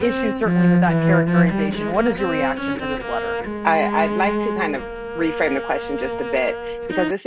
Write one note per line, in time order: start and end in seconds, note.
0.00 0.42 C4
0.45 0.86 F3
0.86 1.27 E3
1.27 1.49 F3
1.50 1.71 G3
1.75 1.94 G#3
1.94 2.16 A#3
2.17 2.57 C4
2.57 2.78 C#4
2.79 3.00 C4
3.00 3.44 A#3
3.45 4.74 G#3
4.76 6.90 A#3
6.90 7.11 D#4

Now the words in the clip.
issue certainly with that characterization. What is your reaction to this letter? I, I'd like to kind of reframe the question just a bit because this